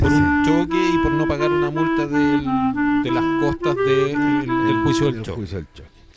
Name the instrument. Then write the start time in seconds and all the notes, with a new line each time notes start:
clarinet
0.00 D4
0.67 E4
1.36 F4
1.72 E4
2.09 D4
2.42 C4
2.73 D4
3.05 E4
3.60 F4
3.74 G4
4.09 D4
4.45 E4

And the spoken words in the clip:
por un choque y por no pagar una multa del, de las Sí. costas de- Del- del, el- del juicio del del choque. juicio del choque.